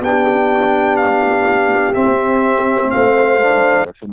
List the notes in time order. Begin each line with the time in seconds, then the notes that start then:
0.00 B3 D4 G4 G5
0.96 F5
1.93 C4 E5
2.90 A3 C5 F5
3.40 D4